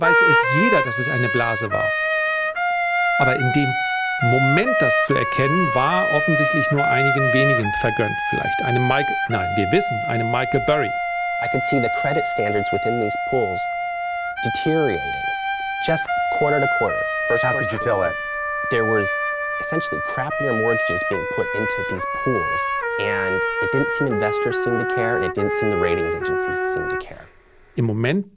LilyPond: \new Staff \with { instrumentName = "trumpet" } { \time 4/4 \tempo 4 = 71 ais'8 c''8 cis''4 dis''4 f''4 | fis''4 f''8 dis''8 cis''4 dis''4 | f''8 dis''8 gis''4 g''4 f''4~ | f''1~ |
f''4 g''2 f''4 | dis''4 d''2. | dis''4 b'4 cis''4 ais'4~ | ais'8 gis'8 fis'4 gis'4 fis'4 | }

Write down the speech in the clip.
weiß es jeder, dass es eine Blase war. Aber in dem Moment, das zu erkennen, war offensichtlich nur einigen wenigen vergönnt. Vielleicht einem Mike, nein, wir wissen, einem Michael Burry. I could see the credit standards within these pools deteriorating just quarter to quarter. First How could you tell that? There was essentially crappier mortgages being put into these pools, and it didn't seem investors seemed to care, and it didn't seem the ratings agencies seemed to care. Im Moment